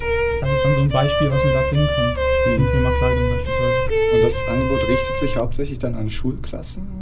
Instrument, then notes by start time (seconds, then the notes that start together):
violin
0.00 A#4
0.43 C5
0.90 D5
1.30 C5
1.74 D5
2.15 C5
2.57 B4
3.45 C5
3.88 A4
4.31 C5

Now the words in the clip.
Das ist dann so ein Beispiel, was wir da bringen können zum Mhm. Thema Kleidung beispielsweise. Und das Angebot richtet sich hauptsächlich dann an Schulklassen